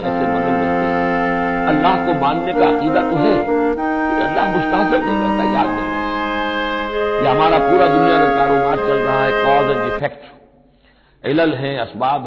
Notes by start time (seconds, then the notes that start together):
0.00 F3 C4 A4 F5
2.50 A#3 D4 A#4
2.82 C4 D#4
3.13 D4 F4
3.43 A#3 D4
3.75 D#4 G5
5.00 G3 A#5
5.61 G#3 C5 G#5
6.89 G#4 D#5
7.51 C#4 C#5 F5
8.73 G#3 C5 D#5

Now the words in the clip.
ऐसे मगन रहते हैं। अल्लाह को मानने का अकीदा तो है, लेकिन अल्लाह मुस्ताजर नहीं रहता, याद नहीं रहता। यह हमारा पूरा दुनिया का कारोबार चल रहा है, कॉज एंड इफ़ेक्ट। इलल हैं इसबाब